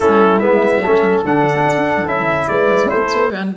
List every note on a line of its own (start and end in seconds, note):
0.00 0.40 A3
0.00 0.41 C#4
0.00 0.82 E4
0.00 0.39 A4
0.39 0.81 G#3
0.39 0.82 B3
0.39 1.21 E5
0.82 1.23 A3
0.82 1.25 C#4
0.82 2.47 A4
1.23 1.65 D3
1.23 2.07 D4
1.23 2.07 F#5
1.65 2.06 D4
2.06 2.47 C#4
2.06 3.30 E4
2.06 2.47 E5
2.47 2.89 G#3
2.47 2.92 B4
2.47 2.89 D5
2.89 3.30 A3
2.89 3.30 A4
2.89 3.30 C5